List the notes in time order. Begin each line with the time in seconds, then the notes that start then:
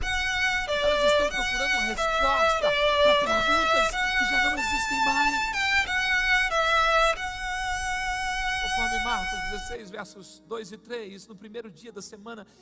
0.02 F#5
0.67 D5
1.30 F#5
1.97 E5
2.61 D5
3.26 E5
3.92 F#5
4.57 A5
5.53 G5
5.87 F#5
6.50 E5
7.16 F#5